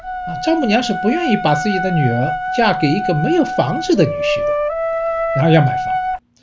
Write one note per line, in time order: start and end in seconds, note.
0.00 3.94 F#5
3.94 4.68 D5
4.68 5.41 E5
5.41 6.16 F#5